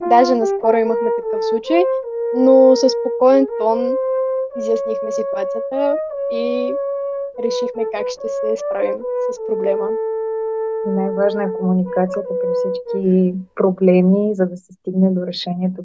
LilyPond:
\new Staff \with { instrumentName = "horn" } { \time 4/4 \tempo 4 = 147 f'4 g'8 a'8 ais'4 a'4 | c''4 ais'2. | gis'8 ais'8 c''2 cis''4~ | cis''2 dis''4 cis''4~ |
cis''2 b'4 a'8 b'8 | cis''4 d''8 c''8 b'4 a'4~ | a'1~ | a'4 b'8 cis''8 b'4. ais'8 | }